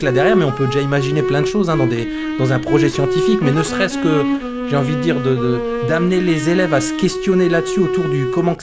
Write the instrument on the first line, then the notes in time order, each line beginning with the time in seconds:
viola
0.02 F#4
0.47 G#4
0.96 F#4
1.71 E4
1.96 D#4
2.67 E4
2.93 F#4
3.41 B3
3.53 G#4
3.66 B3
3.90 C#4
4.39 B3
5.35 A#3
6.10 D#4
7.08 F#4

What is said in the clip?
là derrière, mais on peut déjà imaginer plein de choses hein, dans, un projet scientifique, mais ne serait-ce que j'ai envie de dire de d'amener les élèves à se questionner là-dessus autour du comment que